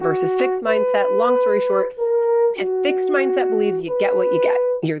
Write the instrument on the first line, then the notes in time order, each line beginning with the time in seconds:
horn
0.00 F#4
0.65 B4
1.97 A#4
2.56 F#4
3.87 B4